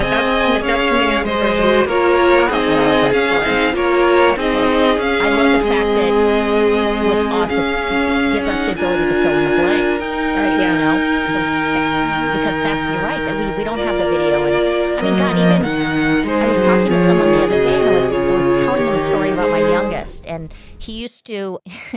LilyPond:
<<
  \new Staff \with { instrumentName = "violin" } { \time 4/4 \tempo 4 = 96 gis''4 f''4 dis''4 cis''4 | dis''4 f''4 cis''4 dis''4 | f''4 dis''2. | f''4. fis''8 gis''2 |
g''1~ | g''2 d''2 | dis''4 fis''4 c''4 cis''4 | dis''4 cis''2 c''4 | }
  \new Staff \with { instrumentName = "violin" } { \time 4/4 dis''4 cis''4 c''4 ais'4 | gis'2 ais'4 gis'4~ | gis'1~ | gis'2 ais'2~ |
ais'1~ | ais'1~ | ais'2 gis'2~ | gis'2 g'4 gis'4 | }
  \new Staff \with { instrumentName = "viola" } { \time 4/4 gis'2~ gis'8 fis'8 f'4 | dis'4 cis'8 dis'8 f'4 dis'4 | cis'4 c'2. | cis'4. dis'8 f'2 |
dis'1~ | dis'2 f'2 | ais4 dis'2 f'4 | fis'4 f'4 dis'2 | }
  \new Staff \with { instrumentName = "cello" } { \time 4/4 c'4 cis'4 gis4 ais4 | c'4 cis'8 c'8 ais4 c'4 | cis'4 gis2. | cis'2 d'2 |
dis'2 dis2~ | dis2 ais2 | fis8 f8 dis4 gis8 fis8 f8 dis8 | cis8 c8 cis4 dis4 gis4 | }
>>